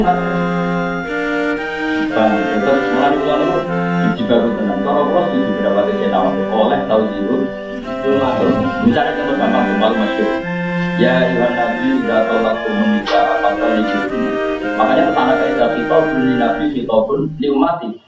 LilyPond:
<<
  \new Staff \with { instrumentName = "clarinet" } { \time 4/4 \tempo 4 = 115 f''2. g''4 | f''2 e''4 f''4 | d''1~ | d''2. e''4~ |
e''8 f''8 g''2. | a''2. f''4 | gis''4 g''4 f''4 dis''4 | f''2 g''2 | }
  \new Staff \with { instrumentName = "clarinet" } { \time 4/4 gis'2 ais'2 | c''4 g'2 a'4 | g'1~ | g'1~ |
g'2 b'4 c''4~ | c''2. ais'4 | d''4 ais'4 c''8 d''8 g'4 | c''4 ais'2. | }
  \new Staff \with { instrumentName = "cello" } { \time 4/4 c'2 d'4 dis'4~ | dis'4 d'4 c'2 | b1~ | b2. c'4~ |
c'4 d'2 e'4 | f'1~ | f'4 dis'4. d'8 dis'4~ | dis'4 d'4 dis'4 d'4 | }
  \new Staff \with { instrumentName = "cello" } { \time 4/4 f2 ais4 dis'4 | a4 b4 c'4 f4 | g1~ | g2. c'4~ |
c'4 b4 g4 c'4 | f2 f'8 dis'8 d'8 c'8 | ais4 dis'4 a8 b8 c'8 ais8 | gis4 ais4 dis2 | }
>>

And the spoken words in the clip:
umat kan paham gitu. Terus mulai ulang itu berjibaku tenang. Cara pulau setuju pendapat saya nama oleh tahu ziut. Misalnya contoh gampang paling masyur. Ya Yuhan Nabi idza talaqtumun nisa fatalliquhunna. Makanya terus anak kaidah khitabun li nabi khitabun li umati.